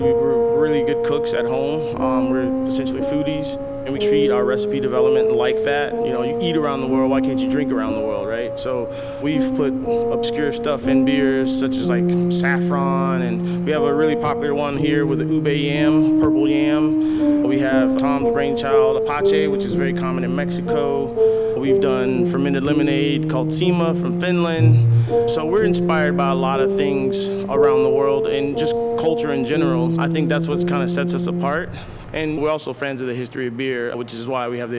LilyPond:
\new Staff \with { instrumentName = "tuba" } { \time 4/4 \tempo 4 = 61 ais2 c'4 cis'4 | gis4 a4 ais4 c'4 | cis'4. c'8 ais4 c'4 | f2 ais4 dis4 |
dis'4. d'8 c'8 ais8 a8 g8 | f4 ais8 a8 g8 f8 dis4 | f4 ais,8 ais8 f4 g4 | a4 ais4 e4 f4 | }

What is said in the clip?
We- We're really good cooks at home. Um, we're essentially foodies, and we treat our recipe development like that. You know, you eat around the world. Why can't you drink around the world, right? So we've put obscure stuff in beers, such as like saffron, and we have a really popular one here with the ube yam, purple yam. Mm. We have Tom's brainchild pache, which is very common in Mexico. We've done fermented lemonade called Sima from Finland. So we're inspired by a lot of things around the world and just culture in general. I think that's what kind of sets us apart. And we're also fans of the history of beer, which is why we have the